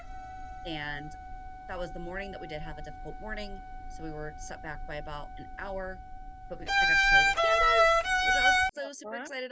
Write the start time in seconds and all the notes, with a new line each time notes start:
0.00 F#5
6.67 G5
7.36 E5
8.04 F#5